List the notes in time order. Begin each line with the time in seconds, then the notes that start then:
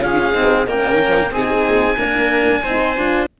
0.00 C#4 F4 G#4 F5
0.32 C4 D#4
0.66 A#3 C#4 A#4 G5
1.31 C4 D#4 G#4 G#5
1.97 A#3 D4 A#4
2.62 C4 D#4 C5
2.95 D4 F4